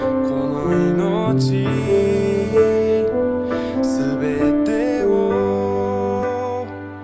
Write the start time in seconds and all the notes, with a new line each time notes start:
0.00 C4
0.63 F3
1.25 C3
1.86 G3
2.51 A3
3.11 B3
3.74 C4
4.39 D4
4.98 G3